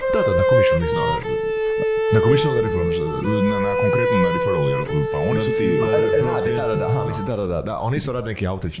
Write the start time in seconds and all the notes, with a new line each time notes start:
0.00 C5
0.80 A#4
1.23 A4
3.23 B4
4.87 A4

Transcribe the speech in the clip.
Da, da, na commission misliš. Da. Na commission da referral. Na, na konkretno na referalu, jer pa oni su ti... Rade, da, da, da, aha, mislim, da, da, da, da, oni su rade neki outreach